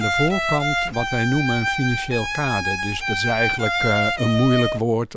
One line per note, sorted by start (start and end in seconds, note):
0.00 0.30 F5
0.30 0.59 E5
0.59 0.89 F5
0.93 2.10 G5
2.10 2.99 G#5
3.00 3.59 G5
3.59 4.17 F5
4.17 4.76 D#5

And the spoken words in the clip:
de voorkant wat wij noemen een financieel kader. Dus dat is eigenlijk uh, een moeilijk woord